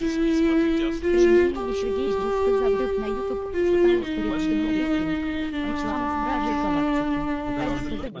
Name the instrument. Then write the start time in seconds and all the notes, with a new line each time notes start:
viola
0.00 E4
1.02 F4
1.55 G4
3.53 F4
4.02 D#4
5.52 D4